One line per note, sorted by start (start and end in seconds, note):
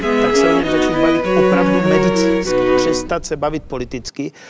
0.00 0.30 G#3
0.00 0.33 B3
0.00 0.61 G#4
0.00 0.62 E5
0.30 0.60 A#3
0.30 0.63 C#4
0.62 1.22 B3
0.62 0.91 D#4
0.62 0.91 F#4
0.62 1.23 D#5
0.91 1.21 E4
0.91 1.82 B4
1.24 2.44 F#3
1.24 1.52 F#4
1.24 2.45 C#5
1.52 1.80 C#4
1.80 2.10 F#4
1.80 2.45 A#4
2.13 2.43 E4
2.44 3.05 B2
2.44 3.08 D#4
2.44 3.05 F#4
2.44 3.06 B4